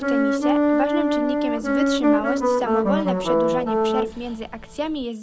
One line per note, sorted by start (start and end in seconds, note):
0.00 0.40 C#4
0.40 1.61 D4
1.62 2.00 C#4
2.00 2.21 D4
2.23 2.39 C#4
2.39 2.60 B3
2.65 2.83 A3
2.83 3.04 G3
3.04 3.23 F#3
3.23 3.63 E3
3.65 4.05 A3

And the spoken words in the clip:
w tenisie, ważnym czynnikiem jest wytrzymałość, samowolne przedłużanie przerw między akcjami jest